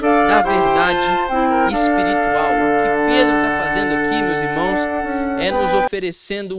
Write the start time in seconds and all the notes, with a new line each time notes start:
0.00 D4 A4 D5 F5
0.43 E4 G4 C5 G5
0.85 F4 A5
1.28 C4 E4 G5
1.50 A#4
1.70 D4 A4 F5
2.57 D3
2.96 F#5
4.63 D4
5.03 C#4
5.47 B3 B4 G5